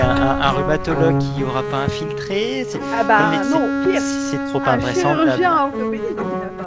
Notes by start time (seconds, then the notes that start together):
0.00 C#4
0.45 F#3
0.93 C#3
1.37 G#3
2.78 C#4
5.73 A3
5.96 G#3
6.22 F#3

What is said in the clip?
un, un- un rhumatologue qui aura pas infiltré c'est- Ah bah Non, non, pire. C'est trop Un invraisemblable. chirurgien orthopédiste qui n'a pas